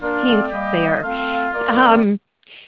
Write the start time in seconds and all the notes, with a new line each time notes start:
0.00 A#3 D4 F4 D5
0.25 A3 C4
0.49 G3 A#3 G4 D#5
1.00 A3 C4 F4 F5
1.52 A#3 D5
1.79 C4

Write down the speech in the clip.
points there. Um,